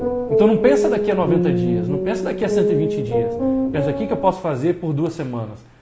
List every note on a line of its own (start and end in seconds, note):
0.00 0.28 B3
0.28 0.59 A3
0.59 1.22 G#3
1.25 1.87 F3
1.87 2.46 F#3
2.46 3.08 G#3
3.11 3.39 A#3
3.39 3.70 C4
3.74 4.33 C#4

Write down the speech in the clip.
Então não pensa daqui a 90 dias, não pensa daqui a 120 dias. Pensa o que, eu posso fazer por duas semanas.